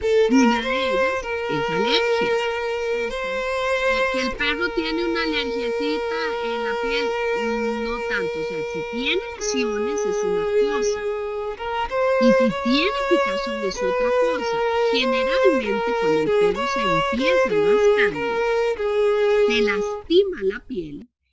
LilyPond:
\new Staff \with { instrumentName = "violin" } { \time 4/4 \tempo 4 = 96 a'8 ais'8 c''4 ais'2~ | ais'4 c''2 ais'4~ | ais'1~ | ais'2. gis'4~ |
gis'2~ gis'8 ais'8 c''4 | cis''2 b'4 ais'4 | c''4 ais'4 gis'8 cis''4 c''8 | gis'4 ais'4 gis'2 | }